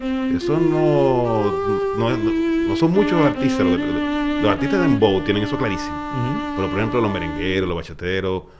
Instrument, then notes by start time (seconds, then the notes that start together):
viola
0.00 C4
0.41 F4
1.24 G4
2.07 E4
2.94 D4
3.34 C4
3.76 D4
4.57 C#4
5.00 D4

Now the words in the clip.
Eso no... No, no- no son muchos artistas. Los artistas de Dembow tienen eso clarísimo. Pero, por ejemplo, los merengueros, los bachateros,